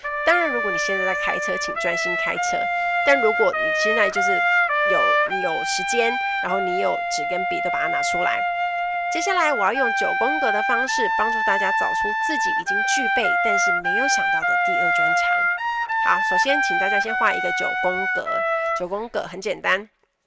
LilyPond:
\new Staff \with { instrumentName = "trumpet" } { \time 4/4 \tempo 4 = 102 d''2. e''4 | f''2 dis''4 f''4 | d''4 g''2 f''4~ | f''1~ |
f''8 g''2 a''4.~ | a''4. g''4 f''4 g''8~ | g''8 f''2 ais''8 a''4 | g''4 fis''2 e''4 | }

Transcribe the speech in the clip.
当然，如果你现在在开车，请专心开车。但如果你现在就是有你有时间，然后你有纸跟笔，都把它拿出来。接下来，我要用九宫格的方式帮助大家找出自己已经具备但是没有想到的第二专长。好，首先请大家先画一个九宫格。九宫格很简单。